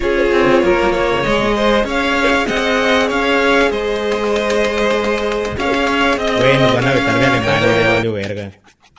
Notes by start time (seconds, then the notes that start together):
0.00 C#4 F4 G#4 C#5
0.31 C4
0.62 A#3 A#4
0.92 C#5
1.23 G#3 G#4 D#5
1.55 C5
1.84 C#4 C#5 F5
2.47 C4 D#5 F#5
3.07 C#4 C#5 F5
3.70 G#3 C5 D#5
5.57 C#4 C#5 F5
6.16 C4 D#5
6.79 C#4 C#5 F5
7.40 A#3 A#4 G5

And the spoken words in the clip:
Discúlpenos por eso. Güey, nos van a vetar de Alemania, ya Perdónenos. valió verga.